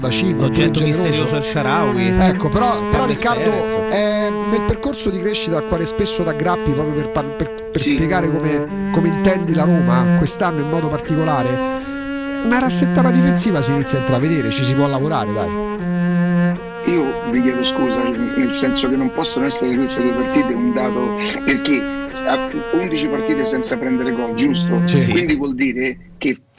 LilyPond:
\new Staff \with { instrumentName = "cello" } { \time 4/4 \tempo 4 = 76 a,4 a4 gis8 fis8 gis4 | a4 gis4 a2~ | a2 d4 g4 | f4 ais4 c'4 cis'4 |
f4 ais8 c'8 cis'4 gis4 | f4 ais4 c'4 cis'4 | ais4 c'4 gis4 cis'4 | c'8 ais8 a4 ais4 f4 | }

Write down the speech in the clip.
da 5, L'oggetto misterioso il Sharawi. Ecco, però, eh, però Riccardo è nel percorso di crescita al quale spesso da grappi proprio per, per, per, per sì. spiegare come, come intendi la Roma quest'anno in modo particolare, una rassettata difensiva si inizia a intravedere, ci si può lavorare, dai. Io vi chiedo scusa, nel senso che non possono essere queste due partite un dato perché 11 partite senza prendere gol, giusto? Sì. Quindi vuol dire che